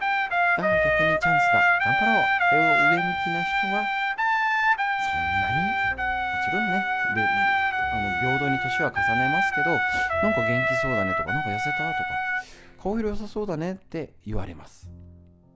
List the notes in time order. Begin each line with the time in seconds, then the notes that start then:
0.00 G5
0.30 F5
0.61 D#5
1.21 F5
1.80 G5
2.39 F5
2.97 G5
4.17 A5
4.77 G5
5.97 F#5
7.16 G5
7.72 F#5
8.94 G5
9.51 F#5
10.09 E5
11.27 F#5